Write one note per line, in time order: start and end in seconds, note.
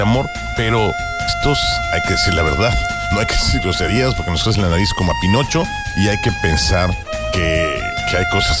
0.00 4.68 F5
4.71 5.48 A#5
5.48 7.04 G#5
7.06 7.79 D#5
7.79 8.57 F5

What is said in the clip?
amor, pero estos hay que decir la verdad. No hay que decir groserías porque nos hacen la nariz como a Pinocho y hay que pensar que, que, hay cosas